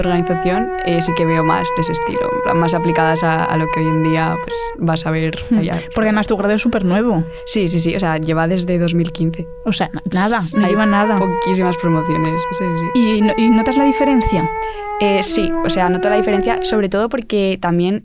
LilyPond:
\new Staff \with { instrumentName = "flute" } { \time 4/4 \tempo 4 = 114 fis'2 b'4. ais'8 | b'4 ais'4 b'2~ | b'8 ais'8 b'2.~ | b'1~ |
b'1 | cis''4 ais'4 b'2~ | b'4 a'2. | gis'4 e'4 fis'2 | }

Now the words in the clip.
organización eh, sí que veo más de ese estilo, más aplicadas a, a lo que hoy en día pues, vas a ver allá. Porque además tu grado es súper nuevo. Sí, sí, sí. O sea, lleva desde 2015. O sea, na- nada, no Hay lleva nada. Poquísimas promociones. Sí, sí. ¿Y, no- y notas la diferencia? Eh, sí, o sea, noto la diferencia, sobre todo porque también